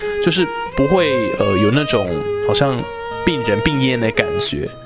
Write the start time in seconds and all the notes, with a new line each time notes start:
0.00 G#4
0.37 A#4
0.71 C5
1.38 C#5
1.72 D#5
2.08 G#4
2.77 A#4
4.14 G#4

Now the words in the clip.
就是不会呃有那种好像。病人病恹的感觉。